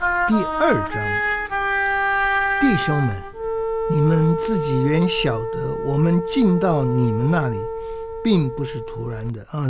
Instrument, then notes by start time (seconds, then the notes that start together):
oboe
0.00 F4
0.30 D#4
0.89 G#4
1.49 G4
3.33 A4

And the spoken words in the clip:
第二章。弟兄们，你们自己原晓得，我们进到你们那里，并不是突然的啊。